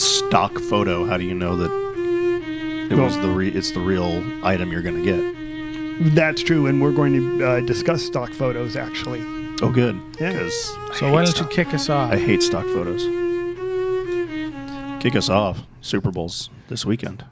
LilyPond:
\new Staff \with { instrumentName = "viola" } { \time 4/4 \tempo 4 = 124 g'4 f'2 g'4 | f'4 dis'4 d'4 dis'4~ | dis'2 f'4 dis'4~ | dis'4 f'2.~ |
f'4 dis'2.~ | dis'4 ais'4 gis'2 | cis'8 dis'8 f'4 fis'8 f'4. | fis'4 f'8 dis'8 cis'2 | }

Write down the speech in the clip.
stock photo. How do you know that it Well- was the re- it's the real item you're going to get? That's true, and we're going to uh, discuss stock photos actually. Oh, good. Yeah. Because So why don't you kick us off? I hate stock photos. Kick us off. Super Bowl's this weekend.